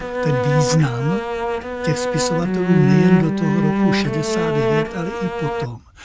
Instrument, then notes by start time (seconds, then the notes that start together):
cello
0.00 B3
0.81 A#3
1.61 B3
2.43 F#3
3.24 G3
4.05 A3
4.85 A#3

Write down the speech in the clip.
ten význam těch spisovatelů nejen do toho roku 69, ale i potom.